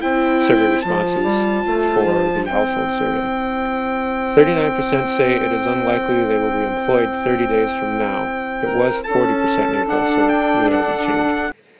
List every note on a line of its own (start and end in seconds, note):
0.00 0.84 C4
0.00 0.82 E4
0.00 8.62 C5
0.00 0.80 G5
0.80 1.22 F3
0.80 2.48 F4
0.80 2.45 A5
1.22 1.63 G3
1.66 2.05 A3
2.05 2.46 F3
2.45 9.06 C4
2.45 9.88 E4
2.45 9.03 G5
8.62 9.03 A#4
9.03 9.86 C#4
9.03 11.50 A4
9.03 9.85 A5
9.86 11.51 D4
9.86 11.52 D4
9.86 10.28 F#5
10.28 10.69 G5
10.71 11.52 F#5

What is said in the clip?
survey responses for the household survey. 39% say it is unlikely they will be employed 30 days from now. It was 40% in April, so it really hasn't changed.